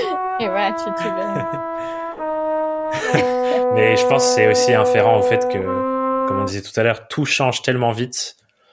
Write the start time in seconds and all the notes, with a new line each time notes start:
0.00 F#4
0.43 E4
2.17 D#4
3.03 B3
5.64 C4